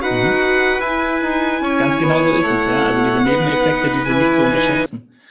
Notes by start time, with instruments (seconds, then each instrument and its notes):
0.00 bassoon D#4, viola F#4, trumpet B4, violin F#5
0.79 bassoon E4, viola E4, violin G#5
1.21 bassoon D#4
1.60 bassoon C#4, trumpet C#5
2.01 bassoon B3
2.41 bassoon A3, violin F#5
3.24 bassoon B3, viola D#4, trumpet B4
4.04 bassoon E3, viola E4, violin G#5
4.50 viola D#4